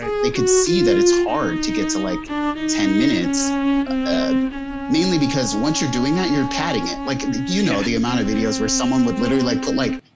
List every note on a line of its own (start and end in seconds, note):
0.01 0.34 G#4
0.34 0.65 F#4
0.65 1.27 F4
1.27 2.24 D#4
2.28 2.55 D4
2.55 3.20 D#4
3.22 3.85 C#4
3.85 4.50 C4
4.51 8.06 C#4
8.06 9.99 C4